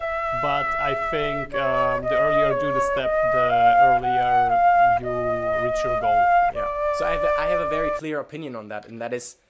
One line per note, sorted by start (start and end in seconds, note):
0.00 1.48 E5
1.51 2.01 C#5
2.02 2.50 D#5
2.50 3.00 C#5
3.01 3.49 D#5
3.49 3.99 F5
4.00 4.49 F#5
4.49 4.99 F5
5.02 6.01 D#5
6.01 6.51 F5
6.54 7.99 D5